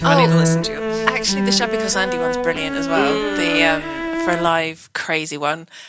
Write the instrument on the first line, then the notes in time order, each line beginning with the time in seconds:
cello
0.00 E3
0.62 A3
1.28 G3
1.61 A3
1.92 B3
2.57 C#4
3.20 D4
3.81 E4